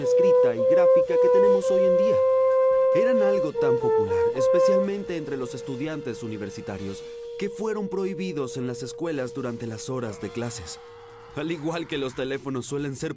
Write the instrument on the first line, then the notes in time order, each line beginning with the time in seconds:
horn
0.00 B4
0.56 C5
1.07 B4
1.61 C5
3.54 A#4
3.80 A4
4.07 A#4
4.35 C5
4.89 A#4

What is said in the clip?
escrita y gráfica que tenemos hoy en día. Eran algo tan popular, especialmente entre los estudiantes universitarios, que fueron prohibidos en las escuelas durante las horas de clases. Al igual que los teléfonos suelen ser